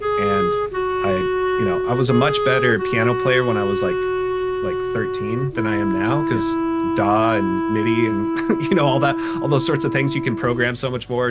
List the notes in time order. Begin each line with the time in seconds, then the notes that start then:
0.00 G#4
0.71 F#4
2.06 G#4
2.76 F#4
5.52 E4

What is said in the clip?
And I, you know, I was a much better piano player when I was like like 13 than I am now because da and MIDI and you know all that all those sorts of things you can program so much more.